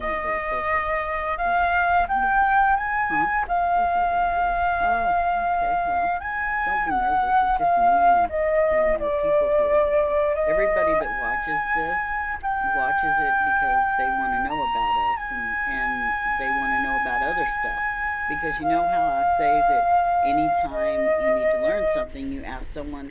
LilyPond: \new Staff \with { instrumentName = "flute" } { \time 4/4 \tempo 4 = 87 dis''2 f''4 g''4 | gis''4 f''2.~ | f''4 gis''4 fis''4 f''4 | dis''4 d''2 dis''4 |
gis''2 g''2~ | g''4 ais''4 gis''2~ | gis''2. f''4~ | f''2 dis''2 | }